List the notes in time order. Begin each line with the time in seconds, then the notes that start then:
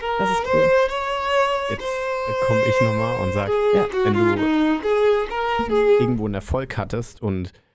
0.00 A#4
0.45 C5
0.89 C#5
1.79 C5
3.45 G#4
3.93 F#4
4.14 F4
4.37 D#4
4.82 G#4
5.29 A#4
5.69 G#4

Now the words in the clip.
Das ist cool. Jetzt komme ich nochmal und sag, Ja. wenn du irgendwo einen Erfolg hattest und